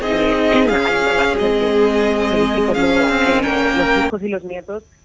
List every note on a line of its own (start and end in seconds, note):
0.00 0.68 C4
0.00 0.71 D#4
0.00 3.41 G#4
0.00 0.67 D#5
0.67 1.37 C#4
0.67 1.39 C#4
0.67 1.35 F5
1.38 2.75 G#3
1.38 2.75 C4
1.38 2.73 D#5
2.73 3.09 C#4
2.73 4.10 C#4
2.73 3.41 F5
3.09 3.43 C4
3.42 4.10 A#3
3.42 4.10 A#4
3.42 4.10 G5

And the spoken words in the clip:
Eh, hay un relato en el que se dice cómo los hijos y los nietos